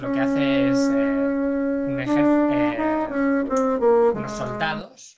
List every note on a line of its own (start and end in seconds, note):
0.00 2.05 C#4
2.05 2.74 D4
2.77 3.09 D#4
3.09 3.44 C#4
3.49 3.79 C4
3.79 4.13 A#3
4.13 4.81 G#3